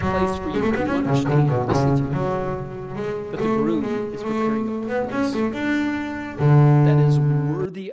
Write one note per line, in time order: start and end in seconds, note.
0.01 0.53 F#3
0.53 0.63 G#3
0.63 0.73 A3
0.75 0.85 B3
0.85 1.05 C#4
1.05 1.26 C#3
1.28 1.49 D3
1.49 1.70 B2
1.71 2.13 C#3
2.13 2.95 F#3
2.95 3.38 G#3
3.39 3.81 A3
3.81 4.24 G#3
4.24 4.88 A3
4.88 5.09 B3
5.11 5.32 C#4
5.33 5.53 A3
5.53 6.38 D4
6.39 7.65 D3